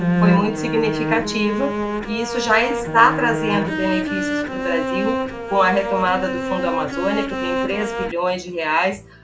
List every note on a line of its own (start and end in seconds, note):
0.00 0.41 F3
0.41 1.22 D#3
1.22 2.03 G#3
2.04 2.85 A#3
2.86 3.67 D#3
3.68 4.05 D#4
4.05 4.46 D4
4.47 5.28 C4
5.29 6.07 A#3
6.07 6.88 C4
6.90 7.29 C#4
7.29 7.70 C4
7.70 8.10 A#3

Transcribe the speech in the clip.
foi muito significativa. E isso já está trazendo benefícios para o Brasil com a retomada do Fundo Amazônia, que tem 3 bilhões de reais